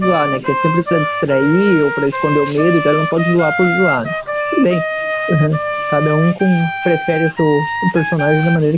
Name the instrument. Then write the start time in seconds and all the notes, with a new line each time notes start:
trumpet
0.00 D5
0.44 C5
0.85 D5
1.29 A#4
2.11 C5
2.57 D5
3.16 D#5
3.38 F5
4.03 D#5
4.26 D5
4.69 D#5
5.51 D5
6.38 G5
7.35 A#5
7.94 G#5
8.17 G5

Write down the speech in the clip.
zoar, né? Que é sempre pra distrair ou pra esconder o medo, então ele não pode zoar por zoar. Né? Tudo bem. Uhum. Cada um com, prefere o seu o personagem da maneira